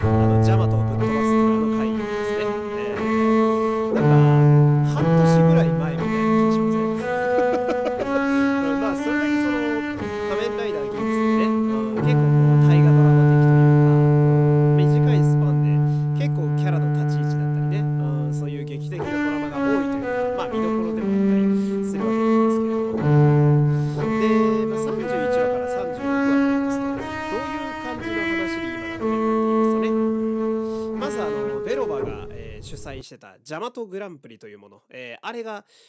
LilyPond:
\new Staff \with { instrumentName = "double bass" } { \time 4/4 \tempo 4 = 60 a,4 a4 gis4 a4 | d4 e4 a4 b4 | cis'4 d'4 gis4 a4 | d1~ |
d2. d'8 cis'8 | b8 a8 g4 a4 d4 | a4 b4 cis'4 dis'4 | e'4 a2 gis4 | }